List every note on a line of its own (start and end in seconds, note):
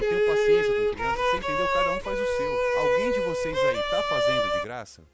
0.00 0.93 G#4
0.97 1.16 A#4
1.16 1.40 B4
1.42 2.00 C#5
2.04 3.52 B4
3.52 3.74 C5
3.74 4.64 D5